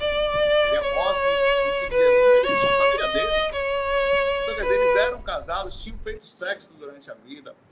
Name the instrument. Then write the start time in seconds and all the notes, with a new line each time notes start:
violin
0.00 D5
0.81 C#5
1.91 B4
2.43 C#5
2.97 D#5
3.52 C#5
4.61 B4